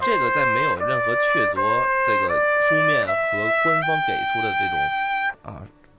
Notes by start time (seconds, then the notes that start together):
0.00 C5
0.79 D5
1.56 C5
2.28 D5
3.06 E5
3.81 G5